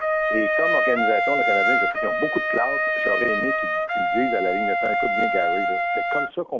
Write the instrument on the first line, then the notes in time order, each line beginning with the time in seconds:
trumpet
0.00 D#5
0.95 F5
1.94 D#5
3.88 F5